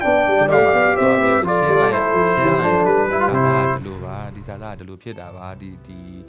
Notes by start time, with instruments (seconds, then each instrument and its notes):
0.00 tuba B3, trombone D4, horn D5, trumpet G5
0.27 tuba G3
0.48 tuba A3, trombone G4, trumpet F5
0.73 tuba B3
0.96 tuba C4, horn C5, trumpet E5
1.19 horn B4
1.41 tuba F3, trombone F4, horn A4, trumpet D5
1.67 tuba G3
1.90 tuba A3, trombone E4, trumpet C5
2.12 tuba F3
2.40 tuba E3, horn G4
2.61 tuba F3, trombone D4, horn A4
2.85 tuba G3, trumpet B4
3.08 trombone E4, horn G4
3.20 trombone F4
3.31 tuba C3, trombone E4, trumpet C5